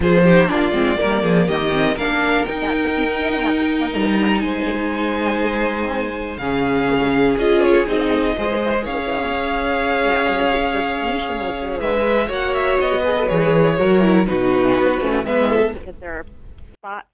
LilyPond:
<<
  \new Staff \with { instrumentName = "violin" } { \time 4/4 \tempo 4 = 122 c''4 d''2 dis''4 | f''4 g''2. | ais''4 gis''2.~ | gis''4 f''2 dis''8 cis''8 |
dis''2 f''2~ | f''1 | e''4 fis''8 e''8 dis''4 cis''4~ | cis''4 b'2 e''4 | }
  \new Staff \with { instrumentName = "violin" } { \time 4/4 gis'8 g'8 f'4 ais'8 gis'8 g'4 | ais'1~ | ais'4 c''2.~ | c''4 gis'2.~ |
gis'4 c''4 cis''2~ | cis''1 | b'4 cis''4. b'4. | ais'4 fis'2 b'8 a'8 | }
  \new Staff \with { instrumentName = "viola" } { \time 4/4 f'8 dis'8 d'8 c'8 ais4. c'8 | d'4 dis'2.~ | dis'1~ | dis'4 cis'2 f'4 |
dis'4 gis'2.~ | gis'1~ | gis'4 fis'4. gis'16 a'16 gis'4 | fis'8 e'8 dis'4. cis'8 b4 | }
  \new Staff \with { instrumentName = "cello" } { \time 4/4 f4 ais8 gis8 g8 f8 dis4 | ais4 dis'2. | g4 gis2.~ | gis4 cis2 cis'4 |
c'4 gis4 cis'2~ | cis'1 | gis4 ais4 b4 e4 | fis4 b,4 b8 a8 gis4 | }
>>